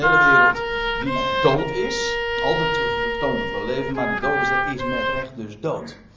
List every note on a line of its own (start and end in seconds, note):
0.01 0.53 F4
0.53 1.05 A#4
1.05 1.57 C5
1.57 3.94 A#4
3.94 4.21 G#4
4.21 4.73 G4
4.78 5.26 C5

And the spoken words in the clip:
hele wereld die dood is. Altijd vertoont het wel leven, maar de dode zee is met recht dus dood.